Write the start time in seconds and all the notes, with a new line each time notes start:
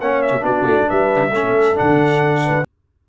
0.00 A#3 C#4 C#5 F#5
0.22 E5
0.40 B3 D4 F#4 D5
0.64 A3
0.88 G3 B4 E5
1.29 A3 C#4 A4
1.75 D3 D4 F#5
2.45 B4